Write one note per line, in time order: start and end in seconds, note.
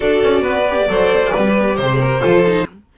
0.00 0.22 D4
0.00 0.66 F#4
0.00 0.41 A4
0.00 1.78 D5
0.22 0.43 C#4
0.41 0.87 B3
0.41 0.86 B4
0.68 0.88 G4
0.87 1.32 F#3
0.87 1.33 A4
0.87 1.32 C5
1.32 1.78 G3
1.32 2.21 G4
1.32 1.76 B4
1.76 2.22 C3
1.76 1.98 C5
1.76 2.65 C5
2.00 2.21 A#4
2.21 2.65 F3
2.21 2.43 F4
2.21 2.65 A4
2.46 2.65 D#4